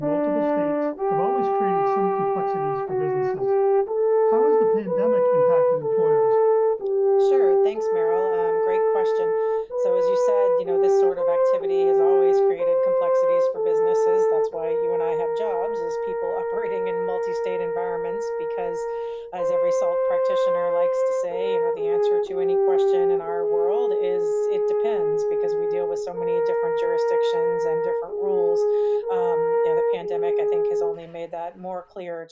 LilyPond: \new Staff \with { instrumentName = "horn" } { \time 4/4 \tempo 4 = 62 d'4 g'2 fis'8 g'8 | a'4 b'4 a'4 g'4 | a'2 b'4 g'8 c''8 | g'4 c''4 a'4 ais'4~ |
ais'1 | c''2 ais'8 gis'8 g'4 | gis'2. ais'4~ | ais'4 gis'4 ais'4 gis'4 | }